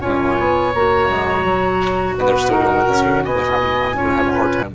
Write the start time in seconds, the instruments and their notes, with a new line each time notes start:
0.00 bassoon C#4, clarinet F4, oboe C#5, flute G#5
0.38 bassoon B3
0.74 bassoon A#3, clarinet F#4, flute A#5
1.10 bassoon G#3
1.44 bassoon F#3
2.17 bassoon B3, oboe B4, flute F#5
2.49 bassoon D#4, oboe A#4
2.88 bassoon C#4
3.23 bassoon B3, oboe D#5, flute G#5
3.93 bassoon C#4, clarinet F4, oboe C#5
4.33 oboe B4